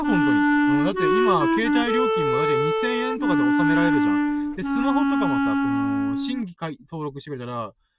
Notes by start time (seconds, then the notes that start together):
0.01 D4
0.93 F#4
1.37 E4
1.61 D4
1.85 A4
3.17 D4
4.61 C#4